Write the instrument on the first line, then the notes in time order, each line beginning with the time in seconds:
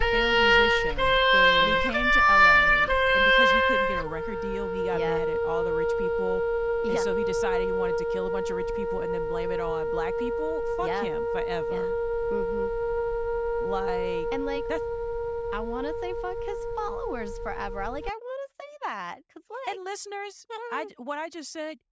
oboe
0.00 A#4
0.97 C5
1.93 D5
2.87 C5
4.03 A#4